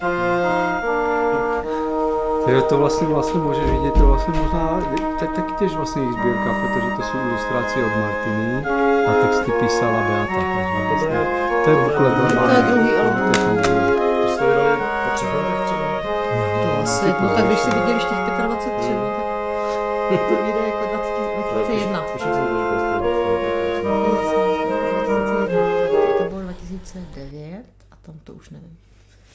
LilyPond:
<<
  \new Staff \with { instrumentName = "clarinet" } { \time 4/4 \tempo 4 = 73 f''2 g''2~ | g''2.~ g''8 ais''8~ | ais''8 gis''2 f''4 gis''8~ | gis''8 ais''4 gis''4 fis''4.~ |
fis''8 f''8 dis''8 f''8 fis''8 dis''4.~ | dis''8 f''2 dis''4.~ | dis''2. f''4 | cis''4 dis''4 c''8 ais'8 c''8 cis''8 | }
  \new Staff \with { instrumentName = "viola" } { \time 4/4 c''4 ais'2.~ | ais'1~ | ais'8 c''2 gis'4 cis''8~ | cis''4. c''8 cis''8 dis''4 ais'8 |
gis'4. cis''2 c''8~ | c''8 cis''2 c''4.~ | c''1 | ais'2. gis'4 | }
  \new Staff \with { instrumentName = "saxophone" } { \time 4/4 f'8 dis'8 d'4 dis'2~ | dis'1~ | dis'2~ dis'8 cis'8 dis'8 f'8~ | f'8 fis'8 dis'8 f'4 dis'8 f'8 fis'8 |
dis'8 f'4 ais'2 gis'8~ | gis'1~ | gis'2. f'4~ | f'4 dis'2 gis'8 g'8 | }
  \new Staff \with { instrumentName = "bassoon" } { \time 4/4 f4 ais4 dis2~ | dis4 dis'2~ dis'8 g8~ | g8 gis2 cis'8 c'8 ais8 | gis8 fis4 gis8 ais8 c'8 cis'8 dis'8 |
c'8 cis'8 c'8 ais8 gis8 fis4 gis8~ | gis8 cis8 dis8 f8 fis8 gis4.~ | gis2. a4 | ais8 gis8 g8 dis8 gis8 g8 f8 dis8 | }
>>